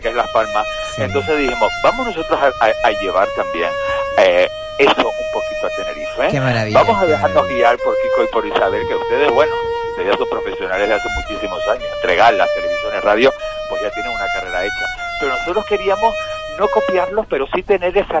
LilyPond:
\new Staff \with { instrumentName = "violin" } { \time 4/4 \tempo 4 = 112 dis''2 f''2 | dis''2 cis''2 | dis''1~ | dis''8 f''4 cis''4 c''4 ais'8~ |
ais'1 | f''4 dis''4 d''2~ | d''4 dis''4 f''4 fis''4 | f''4 dis''2 cis''4 | }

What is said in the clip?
que es Las Palmas. Entonces dijimos, vamos nosotros a, a- a llevar también... eh, eso un poquito a Tenerife. Qué maravilla, Vamos a dejarnos guiar por Kiko y por Isabel, que ustedes, bueno, ustedes ya son profesionales de hace muchísimos años. Entregar las televisiones, radio, pues ya tienen una carrera hecha. Pero nosotros queríamos no copiarlos, pero sí tener esa